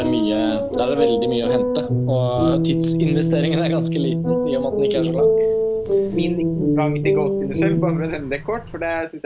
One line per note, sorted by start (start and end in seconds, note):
0.00 0.47 D#4
0.47 0.70 C#4
0.73 0.95 B3
0.95 1.41 A#3
1.43 1.89 B3
1.89 2.35 B2
2.37 4.24 E3
4.24 4.70 B3
4.70 4.93 G#3
4.94 5.16 E3
5.16 5.86 A3
5.87 6.11 G3
6.14 6.35 F3
6.35 6.58 E3
6.59 7.03 D3
7.03 7.50 G3
7.54 8.01 E3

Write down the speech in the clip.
det mye Der er det veldig mye å hente. Og tidsinvesteringen er ganske liten, i og med at den ikke er så lang. Min inngang til Ghost in the Shell, bare for å nevne det kort, for det syns